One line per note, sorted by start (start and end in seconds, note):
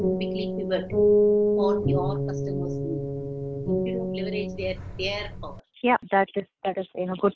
0.00 0.91 F#3
0.91 1.82 G#3
1.85 3.66 C#3
3.66 4.57 F#3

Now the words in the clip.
quickly pivot for your customers' need? If you don't leverage their their power, Yeah, that is that is you know good